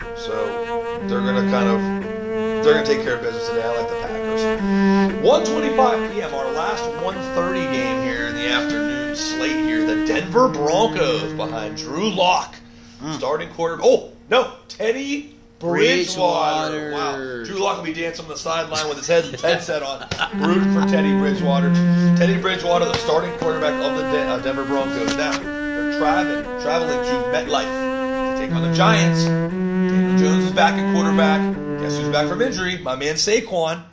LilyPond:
\new Staff \with { instrumentName = "cello" } { \time 4/4 \tempo 4 = 59 ais4 g4 a4 ais4 | a8 g8 a4 ais4 c'4 | d'4 dis'4 dis2 | ais1~ |
ais1 | g4 f4 ais4 c'4 | cis'4 d'4 b4 c'4 | e4 fis4 g4 d4 | }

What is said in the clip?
So they're going to kind of they're going to take care of business today. I like the Packers. 1:25 p.m. Our last 1:30 game here in the afternoon slate here. The Denver Broncos behind Drew Lock, hmm. starting quarter. Oh no, Teddy Bridgewater. Bridgewater. Wow, Drew Lock will be dancing on the sideline with his head headset on, rooting for Teddy Bridgewater. Teddy Bridgewater, the starting quarterback of the De- uh, Denver Broncos. Now they're traveling traveling to MetLife to take on the Giants. Daniel Jones is back at quarterback. Guess who's back from injury? My man Saquon.